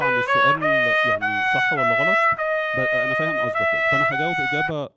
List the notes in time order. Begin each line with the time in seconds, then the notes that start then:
0.00 B4
0.26 C#5
0.60 D#5
1.21 F#5
1.76 E5
2.37 D#5
3.54 E5
4.11 F#5